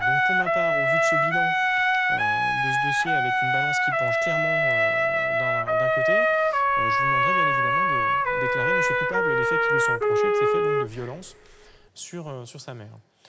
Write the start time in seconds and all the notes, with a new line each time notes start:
0.00 F#5
0.45 E5
1.31 F#5
2.18 G#5
3.06 F#5
3.92 E5
5.66 D#5
6.52 C#5
8.25 B4
9.13 A#4
10.01 G#4